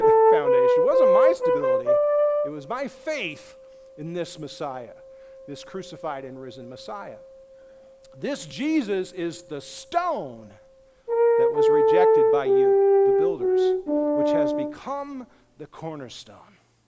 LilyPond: \new Staff \with { instrumentName = "horn" } { \time 4/4 \tempo 4 = 130 a'4 b'4 c''4 b'8 c''8 | d''4. c''2~ c''8~ | c''1~ | c''1~ |
c''1~ | c''1 | ais'4 a'2 g'4~ | g'4 fis'4 d'2 | }